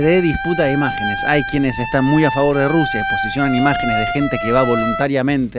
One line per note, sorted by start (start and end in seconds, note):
0.00 1.67 G5
1.67 2.52 A5
2.53 3.37 G5
3.37 4.19 F5
4.19 5.04 E5